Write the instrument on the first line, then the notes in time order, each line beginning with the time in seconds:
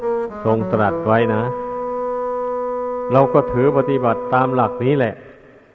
bassoon
0.00 A#3
0.29 G#3
0.58 F#3
0.84 E3
1.16 B3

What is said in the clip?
ทรงตรัสไว้นะเราก็ถือปฏิบัติตามหลักนี้แหละ